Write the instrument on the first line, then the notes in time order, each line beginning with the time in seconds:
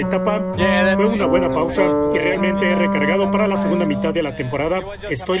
bassoon
0.00 F#3
0.56 G3
1.17 C3
1.74 D3
2.36 G3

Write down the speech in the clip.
etapa. Fue una buena pausa y realmente he recargado para la segunda mitad de la temporada. Estoy